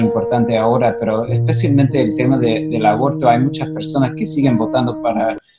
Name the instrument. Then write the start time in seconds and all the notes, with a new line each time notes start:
tuba
0.00 A#3
1.27 A#2
1.89 D#3
4.42 D#4